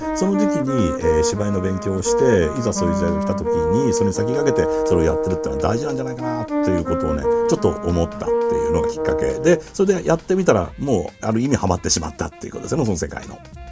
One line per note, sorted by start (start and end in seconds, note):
0.00 0.31 D#4
0.31 0.65 D4
0.65 1.00 C4
1.00 1.33 A#3
1.33 2.02 G#3
2.03 2.38 A#3
2.40 2.74 G#3
2.74 3.43 G3
3.43 4.12 A#3
4.13 6.18 D#3
6.18 6.48 D#4
6.48 6.82 D4
6.84 7.18 C4
7.22 7.54 A#3
7.54 8.23 G#3
8.24 8.93 A#3
8.93 9.62 D#3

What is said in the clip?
その時期に、えー、芝居の勉強をしていざそういう時代が来た時にそれに先駆けてそれをやってるっていうのは大事なんじゃないかなっていうことをねちょっと思ったっていうのがきっかけでそれでやってみたらもうある意味ハマってしまったっていうことですよねその世界の